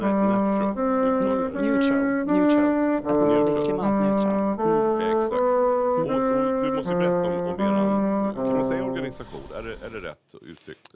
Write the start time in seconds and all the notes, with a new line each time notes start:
0.00 G3
0.75 C4
1.53 C#4
2.25 D4
3.03 D3
3.80 G3
4.56 A3
5.29 B3
6.07 C4
6.84 F3
7.57 G3
8.34 C3